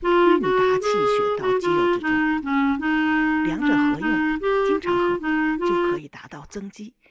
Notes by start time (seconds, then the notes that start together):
0.02 F4
0.40 F#4
0.80 G#4
1.39 F#4
1.60 F4
2.00 D#4
2.42 C#4
2.79 D#4
3.57 D4
3.98 D#4
4.39 G4
4.83 F4
5.19 D#4
5.58 F4